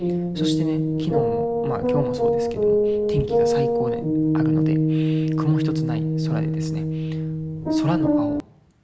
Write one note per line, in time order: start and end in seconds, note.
0.00 0.35 F3
0.35 1.08 D#3
1.11 1.82 A#3
1.82 2.18 B3
2.18 2.55 A#3
2.55 3.28 G#3
3.30 4.01 A#3
4.01 7.66 D#3
7.66 8.02 D#4
8.03 8.39 D4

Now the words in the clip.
そしてね昨日もまあ今日もそうですけども天気が最高であるので雲一つない空でですね空の青